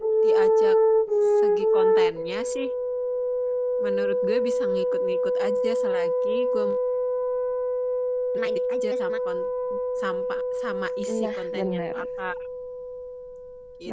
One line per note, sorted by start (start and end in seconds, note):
0.00 1.07 A4
1.07 1.59 G#4
1.59 2.12 A4
2.14 13.91 B4